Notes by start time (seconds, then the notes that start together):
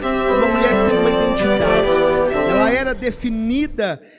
0.00 C4 G4 E5
0.27 B3
0.44 A3 A4
0.69 G3
0.90 F3 D5
1.38 G3 B3 G4
1.61 F3 A3
1.84 E3 B3
2.29 D3 C4 E5
2.51 C3